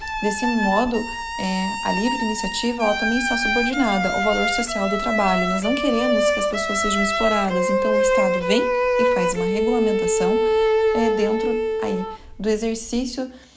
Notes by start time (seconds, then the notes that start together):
0.00 A5
0.93 A#5
2.79 G5
3.72 F5
4.67 E5
5.62 D5
6.53 E5
7.49 C5
8.41 B4
9.35 A4